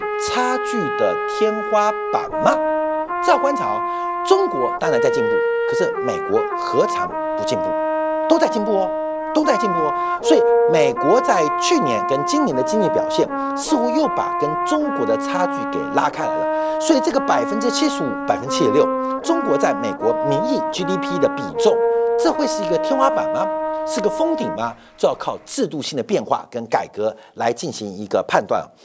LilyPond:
\new Staff \with { instrumentName = "trombone" } { \time 4/4 \tempo 4 = 78 gis'2. dis'4 | f'2~ f'16 ais'4. g'16~ | g'16 gis'16 f'8. dis'2~ dis'8.~ | dis'16 f'4 ais4 f'4.~ f'16~ |
f'16 dis'4 cis'8 dis'8 f'4 cis'8.~ | cis'4 dis'4~ dis'16 cis'4.~ cis'16 | c'4 cis'4 dis'4 cis'4 | ais4 dis'2. | }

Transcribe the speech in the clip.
差距的天花板吗？这要观察哦。中国当然在进步。可是美国何尝不进步？都在进步哦，都在进步哦。所以美国在去年跟今年的经济表现，似乎又把跟中国的差距给拉开来了。所以这个百分之七十五、百分之七十六，中国在美国名义 GDP 的比重，这会是一个天花板吗？是个封顶吗？就要靠制度性的变化跟改革来进行一个判断。